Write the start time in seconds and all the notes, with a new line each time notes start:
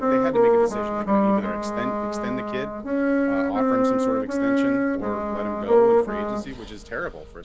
0.00 C4
0.32 A#3
0.69 G#3
1.05 G3
1.42 G#3
2.83 C#4
3.53 C4
4.27 C#4
5.01 G#3
5.67 A#3
6.06 G#3